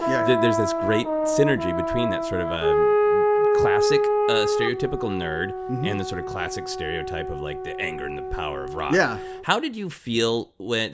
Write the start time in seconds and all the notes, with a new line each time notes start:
0.00 E4
1.03 D#4
1.55 E4
2.60 G#4
4.71 F#4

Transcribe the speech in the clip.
Yeah, yeah. There's this great synergy between that sort of a classic uh, stereotypical nerd Mm-hmm. and the sort of classic stereotype of like the anger and the power of rock. Yeah. How did you feel when?